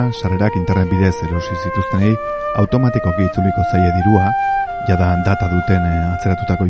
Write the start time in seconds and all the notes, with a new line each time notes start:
0.00 A#4
1.32 C5
2.00 D5
2.67 D#5
3.34 F5
3.99 G5
4.66 F5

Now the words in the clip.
sarrerak internet bidez erosi zituztenei automatikoki itzuliko zaie dirua, jada data duten eh, atzeratutako